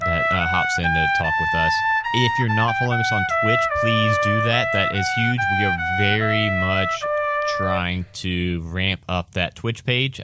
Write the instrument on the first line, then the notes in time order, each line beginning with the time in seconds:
trumpet
0.00 E5
0.39 F#5
0.82 G5
1.23 A5
2.03 A#5
2.48 A5
2.67 G5
2.90 F#5
3.29 E5
3.70 D5
4.52 E5
4.94 F#5
5.37 G5
5.77 F#5
6.19 E5
7.01 D5